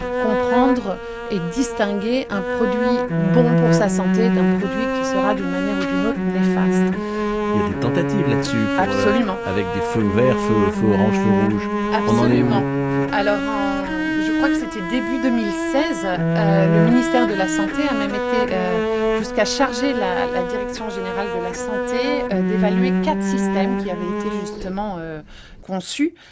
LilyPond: \new Staff \with { instrumentName = "cello" } { \time 4/4 \tempo 4 = 78 b4 ais2 b4 | e4 fis4 c'4 cis'4 | fis4 gis4 cis4 cis'8 c'8 | ais4 gis4 g4 gis4 |
cis4 cis'4 dis'4 e'4~ | e'4 e4 e'8 dis'8 cis'8 b8 | a4 b2 ais4 | b4 fis4 g4 gis4 | }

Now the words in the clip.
comprendre et distinguer un produit bon pour sa santé d'un produit qui sera d'une manière ou d'une autre néfaste. Il y a des tentatives là-dessus. Absolument. Euh, avec des feux verts, feux, feux orange, feux rouge. Absolument. Alors, je crois que c'était début 2016, euh, le ministère de la Santé a même été euh, jusqu'à charger la, Direction générale de la Santé euh, d'évaluer quatre systèmes qui avaient été justement conçus